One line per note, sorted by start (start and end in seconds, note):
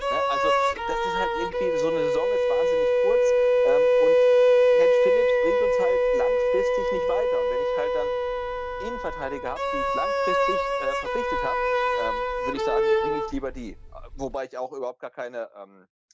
0.00 0.75 C#5
0.77 1.52 A#4
1.52 9.56 B4
9.56 11.05 C#5
11.05 12.55 B4
12.56 13.31 A4